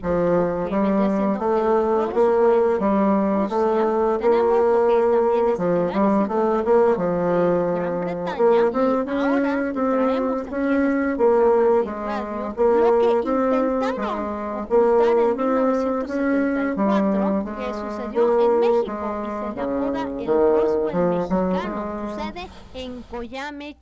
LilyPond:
\new Staff \with { instrumentName = "bassoon" } { \time 4/4 \tempo 4 = 86 f4 g4 a4 ais4 | g4 a4 ais2 | f8 g8 a8 ais8 f2 | ais8 c'8 cis'4 c'4 cis'4 |
ais4 gis4 ais4 c'4 | gis4 ais4 c'4 cis'4 | g4 gis4 ais4 gis4 | cis4 dis4 f8 fis8 gis4 | }